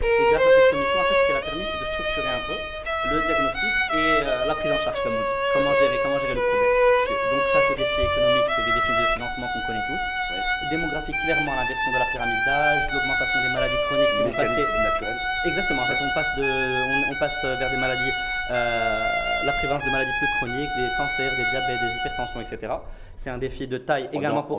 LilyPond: \new Staff \with { instrumentName = "violin" } { \time 4/4 \tempo 4 = 85 ais'8 c''8 cis''4 dis''2 | e''4 fis''8 e''8 dis''4 cis''4~ | cis''4 b'4 cis''4 d''4 | e''4 fis''2~ fis''8. g''16~ |
g''16 a''4 g''4 fis''4 d''8.~ | d''16 e''4 fis''2 gis''8.~ | gis''16 fis''2 f''4.~ f''16 | gis''4 fis''2. | }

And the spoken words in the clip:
et grâce à cette commission, en fait, ce qu'elle a permis, c'est de structurer un peu le diagnostic et euh, la prise en charge, comme on dit. Comment gérer, comment gérer le problème. Donc, face aux défis économiques, c'est des défis de financement qu'on connaît tous. Démographique, clairement, l'inversion de la pyramide d'âge, l'augmentation des maladies chroniques qui vont passer. naturel. Exactement. En fait, on passe, de, on, passe vers des maladies. Euh, euh, la prévalence de maladies plus chroniques, des cancers, des diabètes, des hypertensions, etc. C'est un défi de taille également pour.